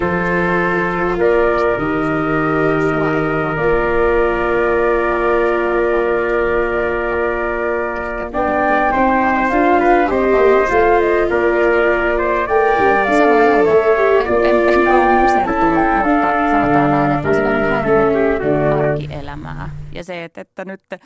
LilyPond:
<<
  \new Staff \with { instrumentName = "flute" } { \time 4/4 \tempo 4 = 101 c''2 d''4 dis''4~ | dis''2 d''2~ | d''1~ | d''2 g''2 |
f''4 dis''4 f''8 dis''8 d''4~ | d''4 g''4 f''4 e''4 | d''4 g''4 a''8 g''8 f''4~ | f''4 e''2 d''4 | }
  \new Staff \with { instrumentName = "trumpet" } { \time 4/4 a'2 ais'2~ | ais'1~ | ais'1~ | ais'2 d''4 c''4~ |
c''8 b'8 c''2 ais'4~ | ais'8 c''8 d''2 cis''4 | d''2 a'2~ | a'4 ais'4 a'8 g'8 fis'4 | }
  \new Staff \with { instrumentName = "viola" } { \time 4/4 f'2. g'4~ | g'2 f'2~ | f'1~ | f'2 d'4 dis'4 |
f'4 g'4 f'2~ | f'4 ais'4 a'4. g'8 | f'2 e'4 d'4~ | d'2 cis'4 a4 | }
  \new Staff \with { instrumentName = "tuba" } { \time 4/4 f2 ais4 dis4~ | dis2 ais2~ | ais1~ | ais2 b4 c'4 |
d'4 c'8 ais8 a4 ais4~ | ais4 a8 g8 d'4 a4 | ais4 b4 cis'4 d'4 | d4 g4 a4 d4 | }
>>